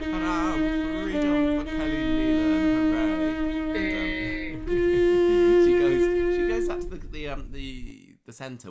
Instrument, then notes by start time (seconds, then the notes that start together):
viola
0.00 D#4
1.11 D4
1.65 D#4
4.66 F4